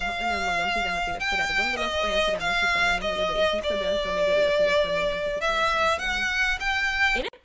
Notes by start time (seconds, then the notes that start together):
0.00 F5
1.19 G5
1.76 D#5
2.40 F5
3.01 D#5
3.63 D5
5.40 E5
5.98 F#5
6.60 G5